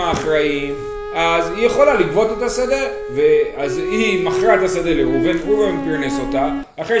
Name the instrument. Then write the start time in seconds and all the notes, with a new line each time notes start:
viola
0.00 G#4
3.62 F#4
4.85 E4
5.43 C#4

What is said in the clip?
האחראים אז היא יכולה לגבות את השדה, ואז היא מכרה את השדה לראובן, ראובן פרנס אותה, אחרי